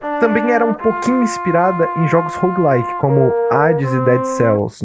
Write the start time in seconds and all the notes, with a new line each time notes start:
0.02 D4
0.79 F4
3.06 A#3
3.82 C4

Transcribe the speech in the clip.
também era um pouquinho inspirada em jogos roguelike, como Hades e Dead Cells.